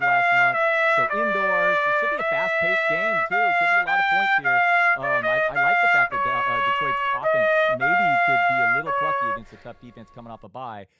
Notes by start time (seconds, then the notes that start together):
0.00 F5
0.53 E5
1.09 D5
2.18 E5
3.30 F5
3.86 G5
4.43 F5
5.02 D5
5.22 D#5
5.55 F5
6.10 C#5
7.23 D#5
7.80 F5
8.85 C#5